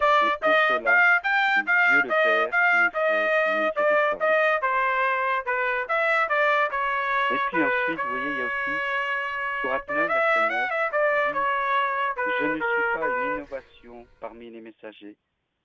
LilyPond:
\new Staff \with { instrumentName = "trumpet" } { \time 4/4 \tempo 4 = 143 d''4 dis''4 f''4 g''4 | f''4 dis''4 f''4 dis''4~ | dis''4 d''4 dis''4 c''4~ | c''4 b'4 e''4 d''4 |
cis''2 b'4 cis''4~ | cis''2.~ cis''8 d''8 | e''4 fis''8 e''8 d''4 cis''4~ | cis''4 b'4 ais'4 b'4 | }